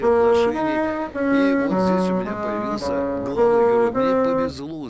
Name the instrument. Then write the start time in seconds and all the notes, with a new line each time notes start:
bassoon
0.01 A#3
0.53 D#4
1.14 C#4
1.69 F#3
2.24 G#3
2.79 C#3
3.35 A#3
3.93 C4